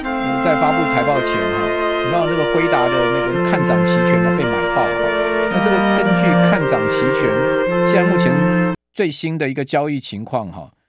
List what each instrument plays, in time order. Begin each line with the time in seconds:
0.00 cello A3, clarinet C4, trumpet C5, violin F5
1.10 clarinet F4, violin D#5
2.20 cello A#3, trumpet A#4, violin D5
3.30 cello F3, trumpet A4, violin C5
4.40 cello A#3, trumpet A#4, violin D5
4.96 cello A3
5.48 cello G3, clarinet A#3, violin D#5
6.03 cello F3, violin D5
6.56 cello D#3, clarinet G4, violin C5
7.66 cello F3, clarinet F4, trumpet A4
8.22 clarinet D#4